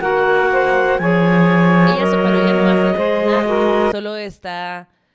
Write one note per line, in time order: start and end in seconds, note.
0.00 0.99 A#3
0.00 0.99 F#4
0.00 0.49 A#4
0.00 0.98 F#5
0.52 1.00 C5
0.98 1.95 F3
0.98 1.97 G#4
0.98 2.96 C#5
0.98 1.97 G#5
1.95 2.94 F#3
1.95 2.94 A#4
1.95 3.92 D#5
2.94 3.92 G#3
2.94 3.43 G#4
2.94 3.45 C5
3.45 3.92 F#4
3.45 3.92 A#4